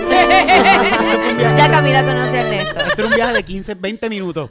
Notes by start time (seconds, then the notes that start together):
0.00 A#3 F4 D5
0.45 G3 G4 A#4 E5
0.87 A3 A4 C#5
0.93 E4
1.34 D3 F#4 D5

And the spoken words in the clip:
Esto fue un viaje, Ya esto- Camila conoce a Ernesto. esto era un viaje de 15, 20 minutos.